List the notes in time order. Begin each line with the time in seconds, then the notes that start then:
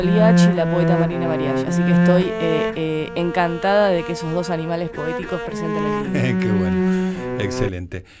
0.02 F3
0.55 E3
1.11 C3
1.66 F3
2.23 A3
2.73 A#3
4.95 B3
5.23 A#3
5.49 G#3
6.06 F#3
7.16 B2